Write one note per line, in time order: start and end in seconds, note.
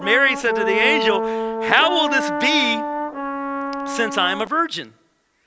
0.00 0.44 C#4
0.45 1.78 A3
1.79 3.12 D4
3.12 4.45 C#4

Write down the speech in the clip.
Mary said to the angel, How will this be since I am a virgin?